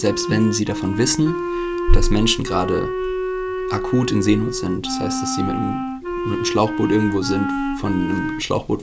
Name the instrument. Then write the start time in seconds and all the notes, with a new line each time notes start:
clarinet
0.00 F4
0.63 D#4
1.22 F4
2.42 F#4
4.81 C4
6.01 F4
6.62 D#4
7.19 C#4
7.81 D#4